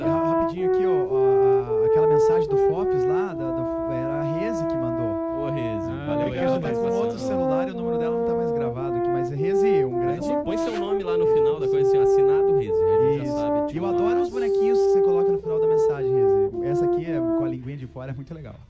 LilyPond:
\new Staff \with { instrumentName = "horn" } { \time 4/4 \tempo 4 = 109 e'4 fis'4 g'4 a'4~ | a'8 g'8 fis'4 e'2~ | e'2. d'8 c'8 | ais4 c'4 ais2 |
f'4 g'4 f'8 d'8 e'8 f'16 g'16 | a'4 g'2 a'4 | d'4 f'4 g'2 | a'4 g'4 f'4 e'4 | }